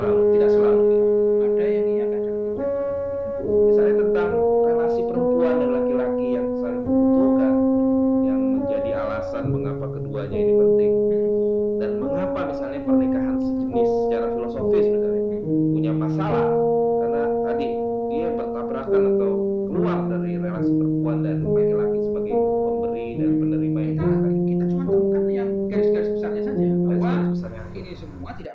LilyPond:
\new Staff \with { instrumentName = "tuba" } { \time 4/4 \tempo 4 = 70 gis2. cis'4 | gis4 ais4 b2 | c'2 cis'4 cis4 | gis2 cis'4 c'4 |
ais4 gis4 dis4 ais4~ | ais2 g4 f4 | dis4 gis4 ais4 dis4 | f4 g4 gis4 f4 | }